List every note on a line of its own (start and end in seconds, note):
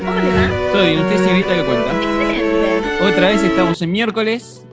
0.00 0.47 F#3
0.00 1.89 F#4
0.00 0.47 A#4
0.00 0.50 E5
0.49 0.95 B3
0.49 0.93 B4
0.49 0.95 D5
0.93 1.42 F#3
0.93 1.40 A#4
0.93 1.42 C#5
1.41 1.65 B3
1.41 2.35 B4
1.41 1.89 D5
1.65 1.88 A3
1.89 2.36 G#3
1.89 2.83 E4
1.89 2.36 E5
2.36 2.83 A3
2.36 3.74 A4
2.36 2.82 C#5
2.82 3.30 D4
2.82 3.29 D4
2.82 3.28 F#5
3.28 3.74 C#4
3.28 3.74 E4
3.28 3.74 E5